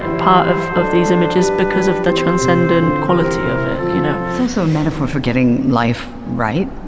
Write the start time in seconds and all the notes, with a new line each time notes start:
0.00 E3 E4 G4 C5
0.70 F#3 D4 A4
1.36 G3 G4 B4
1.72 F3
2.04 E3 C4 C5
2.42 C3
2.72 D3 F4
3.08 E3 G4 A#4
3.44 C3 E4
3.77 F3 F4 A4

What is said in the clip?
part of, of these images because of the transcendent quality of it, you know. It's also a metaphor for getting life right.